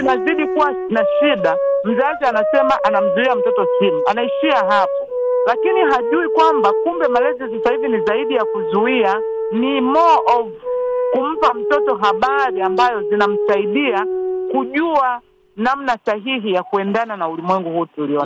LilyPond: \new Staff \with { instrumentName = "horn" } { \time 4/4 \tempo 4 = 130 fis'2 d''4 cis''4 | b'8 f''16 ais'16 dis''4 cis''4 b'4~ | b'4 cis''2 b'4 | a'4 ais'8 a'4. b'4 |
a'1~ | a'2. b'4~ | b'8 a'8 gis'4 a'8 gis'8 fis'4 | gis'2 fis'2 | }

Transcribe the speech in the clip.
vinazidi kuwa na shida, mzazi anasema anamzuia mtoto simu, anaishia hapo, lakini hajui kwamba kumbe malezi sasa hivi ni zaidi ya kuzuia, ni more of kumpa mtoto habari ambayo zinamsaidia kujua namna sahihi ya kuendana na ulimwengu huu tulionao.